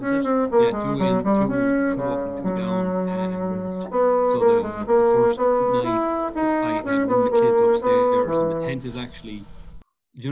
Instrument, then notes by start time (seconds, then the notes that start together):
bassoon
0.00 C#4
0.23 C4
0.51 A#3
0.71 G#3
0.98 F#3
1.24 G3
1.47 C#4
1.96 C#3
2.43 F#3
3.90 B3
4.39 A#3
4.61 G#3
4.86 A#3
5.36 B3
5.82 E4
6.35 D#4
6.84 C#4
7.06 B3
7.30 A#3
7.81 B3
8.25 E3